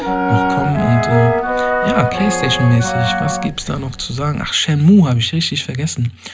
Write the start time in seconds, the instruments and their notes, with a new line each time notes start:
0.00 bassoon F#3, clarinet C#4, oboe A#4, flute F#5
0.73 bassoon G#3, clarinet B3, oboe G#4, flute E5
1.08 bassoon A#3
1.42 bassoon B3, oboe F#4, flute D#5
2.11 bassoon F3, oboe G#4, flute C#5
2.78 bassoon F#3, clarinet A#3, oboe F#4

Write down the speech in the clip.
noch kommen und äh, ja, Playstation-mäßig, was gibt es da noch zu sagen? Ach, Shenmue habe ich richtig vergessen.